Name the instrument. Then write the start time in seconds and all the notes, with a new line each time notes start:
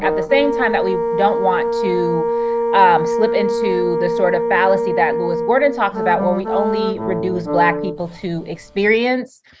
bassoon
0.00 D#3
0.28 A#3
5.93 A3
6.16 G3
6.43 A3
6.94 A2
7.43 D3